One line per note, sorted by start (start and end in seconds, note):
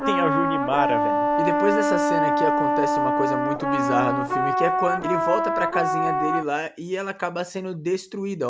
0.00 0.71 C#4
0.73 3.58 D4
3.59 4.29 C#4
4.29 5.01 F#4
5.01 5.72 E4
5.72 6.43 F#4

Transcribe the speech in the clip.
Tem a Junimara, velho. E depois dessa cena aqui acontece uma coisa muito bizarra no filme, que é quando ele volta pra casinha dele lá e ela acaba sendo destruída.